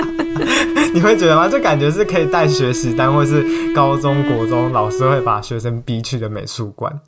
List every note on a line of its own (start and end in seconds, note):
0.00 2.02 E4
2.03 2.70 F#4
2.70 4.04 E4
4.04 4.38 D4
4.38 4.71 E4
4.74 5.42 F#4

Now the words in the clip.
你会觉得吗？这感觉是可以带学习单，或是高中国中老师会把学生逼去的美术馆。